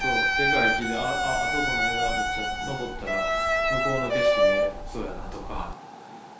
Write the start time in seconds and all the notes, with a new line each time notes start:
0.00 G5
0.81 F#5
3.06 E5
4.09 D5